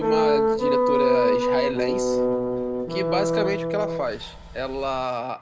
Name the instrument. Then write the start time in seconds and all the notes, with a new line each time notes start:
bassoon
0.00 A3
0.58 B3
1.72 B2
2.86 E3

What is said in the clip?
uma diretora israelense que basicamente o que ela faz? Ela